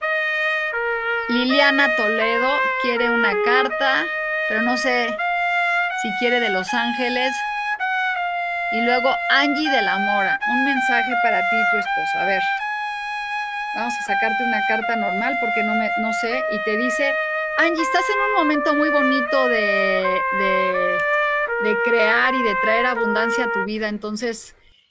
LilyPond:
\new Staff \with { instrumentName = "trumpet" } { \time 4/4 \tempo 4 = 81 dis''4 ais'4 dis''4 c''4 | ais'8 gis'8 dis''2 f''4 | fis''4 gis''4. fis''8 f''4~ | f''4 g''4 gis''8 g''8 f''4 |
g''4 gis''2 g''4 | f''2 dis''2 | c''4 d''4 dis''4 c''4 | d''4 ais'4 c''4 ais'4 | }